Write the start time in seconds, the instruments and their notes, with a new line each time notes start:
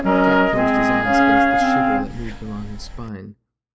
0.00 bassoon F#3, clarinet C#4, oboe A#4, flute D#5
0.52 bassoon G#3, clarinet C4, oboe G#4
1.02 bassoon C#3, clarinet C#4, flute F5
1.56 clarinet C4